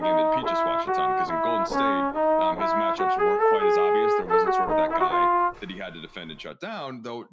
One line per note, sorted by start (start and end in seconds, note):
0.00 0.42 D#4
0.45 0.87 E4
0.87 1.28 F#4
1.28 1.70 E4
1.72 2.14 C#4
2.14 2.56 D#4
2.59 2.98 E4
2.98 3.18 F#4
3.18 3.39 G#4
3.39 3.60 A4
3.60 4.23 G#4
4.29 4.46 A4
4.46 4.67 F#4
4.68 4.90 D#4
4.90 5.00 E4
5.00 5.10 F#4
5.11 5.53 F4